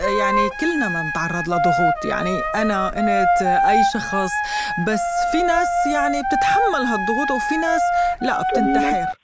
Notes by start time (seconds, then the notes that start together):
0.01 C5
0.50 G#5
1.48 F5
1.94 D#5
2.94 F5
3.43 G5
3.90 G#5
4.90 F5
6.22 G5
6.69 G#5
7.66 F5
8.18 F#5